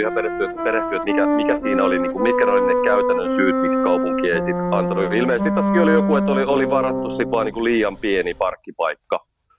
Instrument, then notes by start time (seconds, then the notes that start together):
bassoon
0.00 F4
0.55 E4
1.06 D4
1.61 C4
2.15 B3
3.21 C4
4.32 F3
5.36 G3
6.43 C3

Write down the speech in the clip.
ihan perehtyä, perehtyä että mikä, mikä siinä oli, niin kuin, mitkä ne oli ne käytännön syyt, miksi kaupunki ei sitten antanut. Ilmeisesti tässäkin oli joku, että oli, oli varattu vaan niin kuin liian pieni parkkipaikka,